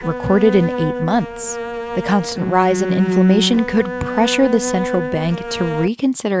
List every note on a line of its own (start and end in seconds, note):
0.01 1.18 B3
1.18 2.35 A#3
2.35 3.53 F#3
3.55 5.29 B3
5.29 5.88 A#3